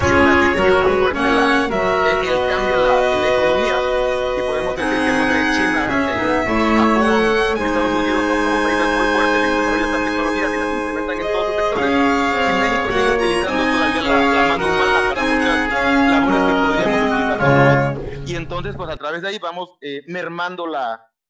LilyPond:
<<
  \new Staff \with { instrumentName = "violin" } { \time 4/4 \tempo 4 = 107 cis''2 fis''4 e''4 | dis''1~ | dis''8 fis''2 e''4.~ | e''8 fis''4 gis''2~ gis''8~ |
gis''1 | dis''4 f''2 fis''8 ais''8 | gis''4 f''4 fis''4 gis''8 fis''8 | f''4 dis''2 cis''4 | }
  \new Staff \with { instrumentName = "oboe" } { \time 4/4 gis'4 ais'8 b'8 cis''4 ais'4 | b'1~ | b'8 gis'2. cis''8~ | cis''4. c''2~ c''8~ |
c''1~ | c''4 cis''2. | dis''4 cis''4 ais'4 gis'4~ | gis'4 ais'4 gis'8 fis'8 f'4 | }
  \new Staff \with { instrumentName = "clarinet" } { \time 4/4 f'4 fis'4 cis'4 fis'4~ | fis'1~ | fis'8 dis'2 cis'8 dis'8 e'8~ | e'8 a'4 dis'2~ dis'8~ |
dis'1 | gis'2. fis'8 f'8 | dis'4 gis'4 fis'4 dis'4 | cis'2 c'4 gis4 | }
  \new Staff \with { instrumentName = "double bass" } { \time 4/4 cis'4 fis8 gis8 ais4 fis4 | b1~ | b8 c'2 cis'8 b8 a8~ | a4. gis2~ gis8~ |
gis1~ | gis4 cis'4 c'4 ais4 | c'4 cis'4 dis'4 c'4 | cis'4 fis4 gis4 cis4 | }
>>